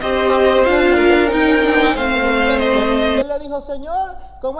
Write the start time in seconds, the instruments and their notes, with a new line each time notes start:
0.00 cello C4, viola G4, violin C5 D#5
0.64 cello D4, viola F4, violin F5
0.96 violin A#4
1.28 viola D#4, cello D#4, violin G5
1.62 viola D4
1.94 cello A3, viola C4, violin C5 F5
2.58 violin D#5